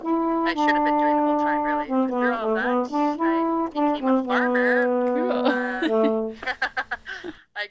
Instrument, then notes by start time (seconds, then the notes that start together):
saxophone
0.00 E4
0.53 D4
1.86 C4
2.09 B3
2.38 A3
2.61 B3
2.89 D4
3.15 E4
3.72 D4
3.99 C4
4.25 B3
5.83 A3